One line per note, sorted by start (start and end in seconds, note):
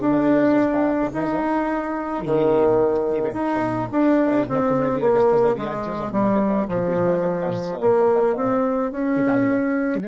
0.00 1.11 D4
1.13 2.24 D#4
2.25 3.33 D#3
3.33 3.88 D#4
3.91 4.47 D4
4.48 5.00 C4
5.00 5.56 A#3
5.57 6.12 G#3
6.12 6.67 G3
6.68 7.79 F3
7.80 8.35 A#3
8.35 8.91 C4
8.91 10.00 C#4